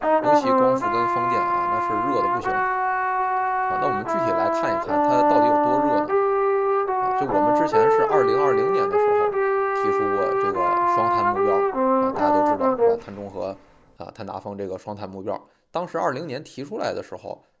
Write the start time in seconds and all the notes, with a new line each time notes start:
0.02 D#4
0.22 D4
0.42 C4
0.80 F4
2.44 F#4
4.05 E4
4.87 D4
6.08 G4
6.87 F#4
7.31 D4
7.72 A4
8.10 G4
8.91 G#4
9.32 G4
10.54 F4
11.35 G4
11.73 C4
12.18 D4
12.58 C4
12.76 A#3